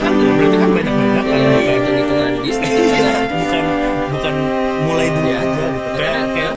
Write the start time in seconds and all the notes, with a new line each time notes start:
0.00 G3 B3 D4 G4
0.39 F#3 A3
0.81 G3 B3 G4 D5
1.22 A3 C4
1.61 A#3 D4
2.46 A3 C4 A4 F5
3.28 B3 D4 G4
4.10 C4 D#5
4.95 C3
5.74 C4